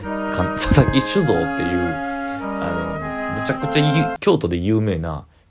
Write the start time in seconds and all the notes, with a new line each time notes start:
0.00 G3 D#4 A#4
0.06 D#5
0.60 G#3 G#4 C5
1.21 C#3 C#4 F5
1.78 C#4
2.39 G3 A#4 D#5
2.99 G#3 C4 G#4
3.58 A3 C5 F5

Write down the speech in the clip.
かん佐々木酒造っていうあの、むちゃくちゃ京都で有名な、